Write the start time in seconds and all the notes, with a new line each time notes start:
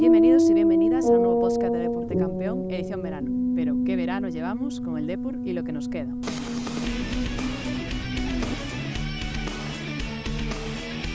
0.00 E4
1.03 A#3
2.13 F#3
3.19 B3